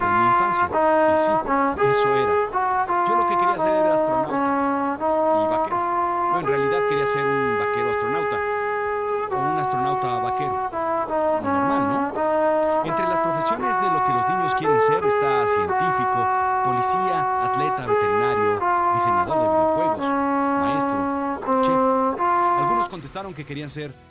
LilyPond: \new Staff \with { instrumentName = "trombone" } { \time 4/4 \tempo 4 = 84 f'4 dis'4 cis'8 gis'4 fis'8 | f'4 dis'4 cis'4 dis'4 | f'4 gis'2.~ | gis'4 fis'2 e'8 dis'8 |
cis'4 dis'4 e'4 fis'4~ | fis'8 a'8 gis'4 fis'2~ | fis'4 gis'4 f'4 dis'4 | cis'2 c'4 f'4 | }